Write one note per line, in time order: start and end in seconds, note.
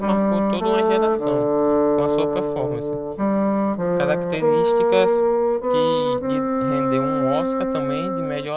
0.00 0.58 G3
0.58 1.18 A3
1.18 3.15 D3
3.17 3.77 G3
3.77 4.37 F3
4.39 5.60 A#3
5.60 6.20 B3
6.20 8.47 C4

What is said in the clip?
marcou toda uma geração com a sua performance. Características que de rendeu um Oscar também de melhor